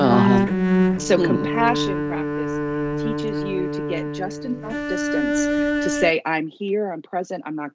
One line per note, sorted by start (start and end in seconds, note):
0.00 0.47 G3
0.49 0.96 F#3
0.96 4.70 D3
4.70 6.11 D4